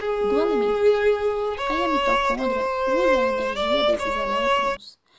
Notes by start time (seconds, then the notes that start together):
0.00 G#4
1.57 C#5
2.37 C5
3.55 D5
3.99 C#5